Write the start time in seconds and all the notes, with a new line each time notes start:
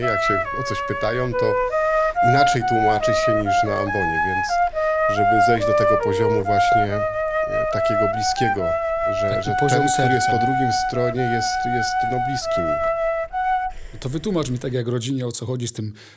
0.01 E5
0.44 C#5
1.31 B4
1.70 D#5
2.14 F5
2.59 F#5
3.00 D#5
3.44 F5
3.65 C#5
3.86 G#5
4.48 F5
4.73 D#5
5.15 F5
5.59 D5
5.99 A#4
6.44 F5
6.87 D#5
7.71 E5
8.13 F#5
8.35 G5
8.57 E5
9.43 F#5
10.92 E5
11.15 F#5
12.41 E5
13.30 F#5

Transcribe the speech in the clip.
Jak się o coś pytają, to inaczej tłumaczy się niż na ambonie, więc żeby zejść do tego poziomu właśnie e, takiego bliskiego, że, Taki że ten, poziom który jest serca. po drugim stronie jest, jest no bliski mi. No to wytłumacz mi tak jak rodzinie, o co chodzi z tym